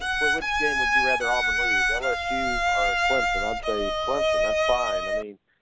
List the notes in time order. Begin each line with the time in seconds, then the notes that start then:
0.00 F#5
0.41 G#5
1.20 F#5
2.01 F5
3.63 D#5